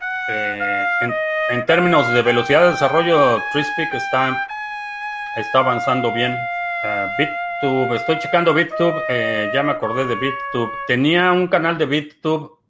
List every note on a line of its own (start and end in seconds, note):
0.00 0.56 F#5
0.59 1.08 F5
1.08 1.64 D#5
1.67 2.24 F5
2.24 3.36 G5
3.36 3.91 G#5
3.91 4.47 G5
4.48 5.59 G#5
5.59 8.67 F5
8.70 9.81 D#5
9.81 10.93 C#5